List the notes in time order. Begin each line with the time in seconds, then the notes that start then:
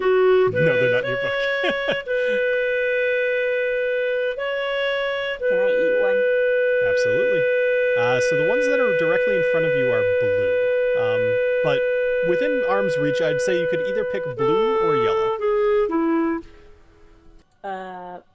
0.00 F#4
0.52 B4
1.03 C#5
2.06 B4
4.36 C#5
5.39 B4
14.37 A4
15.38 G#4
15.88 E4